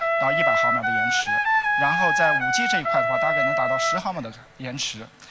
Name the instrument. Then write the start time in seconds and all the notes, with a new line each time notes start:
trumpet
0.00 E5
0.82 F#5
1.25 G#5
1.44 A5
1.63 G#5
2.40 F#5
2.84 E5